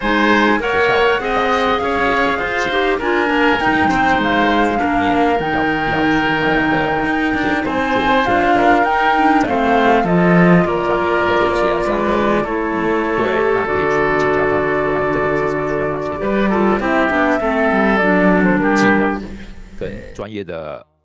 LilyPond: <<
  \new Staff \with { instrumentName = "flute" } { \time 4/4 \tempo 4 = 100 gis''4 fis''2 f''4~ | f''4 gis''4 g''4 f''4~ | f''4 g''2.~ | g''8. gis''4 f''4 g''4 f''16~ |
f''8. dis''4 d''2~ d''16~ | d''8. cis''2 d''4~ d''16~ | d''1 | e''2 d''8. c''16 ais'4 | }
  \new Staff \with { instrumentName = "oboe" } { \time 4/4 c''4 cis''4 dis''4 cis''4 | c''4 ais'4. c''4. | ais'1~ | ais'8. c''4. ais'4. c''16~ |
c''8. a'4 ais'2 b'16~ | b'8. a'2.~ a'16~ | a'2. b'8 a'8 | g'4 a'2 g'4 | }
  \new Staff \with { instrumentName = "clarinet" } { \time 4/4 dis'4 ais'4 gis'2~ | gis'8 g'8 f'8 d'8 dis'2 | d'4 dis'2.~ | dis'4.~ dis'16 f'4 dis'8 d'8 c'16~ |
c'8. f'2.~ f'16~ | f'8. e'4~ e'16 fis'16 g'8 fis'4~ fis'16~ | fis'2. g'8 f'8 | e'8 d'8 c'4 d'2 | }
  \new Staff \with { instrumentName = "cello" } { \time 4/4 gis4 ais4 c'4 cis'4 | f'8 dis'8 d'8 ais8 dis'8 c'8 gis4 | ais4 dis2~ dis8. dis'16~ | dis'16 d'8 c'4 d'4 dis'4 a16~ |
a8. f4 ais2 gis16~ | gis8. a2 d4~ d16~ | d2. g4 | c'8 b8 a8 g8 fis4 g4 | }
>>